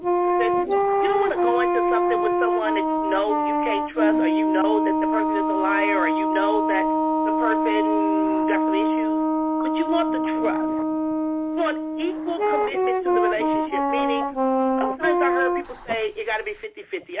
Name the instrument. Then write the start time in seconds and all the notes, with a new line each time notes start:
saxophone
0.00 F4
0.65 G4
1.31 F4
2.61 D#4
3.24 D4
3.90 D#4
12.36 G#4
12.70 F#4
13.01 F4
13.36 D#4
13.67 C#4
14.32 C4
14.98 F4